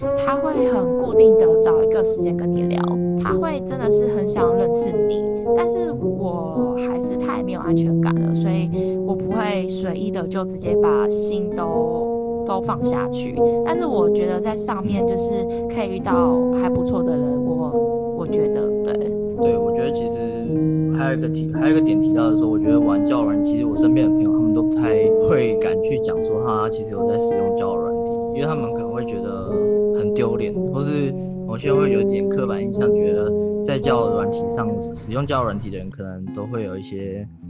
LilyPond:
\new Staff \with { instrumentName = "tuba" } { \time 4/4 \tempo 4 = 55 cis'8 b8 a4 f4 fis8 gis8 | ais8 gis8 ais8 fis8 b4 e4 | fis4.~ fis16 gis4 ais4 b16~ | b16 ais8 gis4 ais4 b4~ b16~ |
b16 ais8 gis4 ais4 dis4 dis'16~ | dis'8. d'4 dis'4 a4~ a16~ | a8. ais2~ ais16 gis4 | fis4 g4 gis4 ais4 | }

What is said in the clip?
他会很固定的找一个时间跟你聊，他会真的是很想认识你，但是我还是太没有安全感了，所以我不会随意的就直接把心都都放下去。但是我觉得在上面嗯。就是可以遇到还不错的人，我我觉得对，对，我觉得其实还有一个提，还有一个点提到的说，我觉得玩教软，其实我身边的朋友他们都不太会敢去讲说他其实有在使用教软体，因为他们可能会觉得很丢脸，或是某些人会有点刻板印象，觉得在教软体上使用教软体的人可能都会有一些